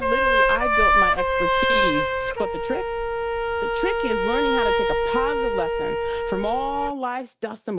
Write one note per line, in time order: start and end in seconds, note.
0.00 0.59 C5
0.59 1.16 D5
1.16 2.34 C5
2.35 6.91 A#4